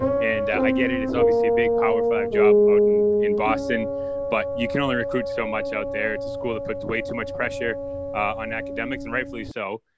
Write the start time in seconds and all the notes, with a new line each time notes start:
0.00 C#4
0.56 C4
1.16 A#3
2.31 G#3
3.45 C#4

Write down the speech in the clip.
And uh, I get it; it's obviously a big Power Five job out in in Boston but you can only recruit so much out there. It's a school that puts way too much pressure uh, on academics, and rightfully so.